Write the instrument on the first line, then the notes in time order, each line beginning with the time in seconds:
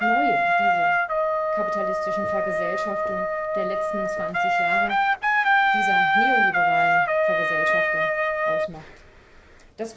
trumpet
0.00 F5
1.08 D#5
4.33 F5
4.89 G5
5.21 G#5
5.44 G5
6.53 F5
7.07 D#5